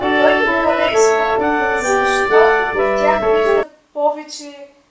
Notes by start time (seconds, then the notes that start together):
0.00 D4 F#4 A4 D5
0.43 C#4 E4
0.50 E5
0.67 B4
0.91 A3 A4 C#5
1.37 D4 D5 F#5
1.58 C#4
1.81 B3 G4 G5
2.29 A3 A4 F#5
2.73 G3 B4 E5
3.19 A3 A4 C#5
3.42 G4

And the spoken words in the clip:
той ги харесва, защото в тях вижда повече